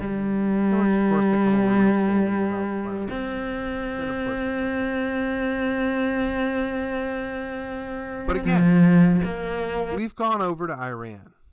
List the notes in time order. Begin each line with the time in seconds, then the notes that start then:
0.00 G3
3.09 C4
8.44 F3
9.24 A#3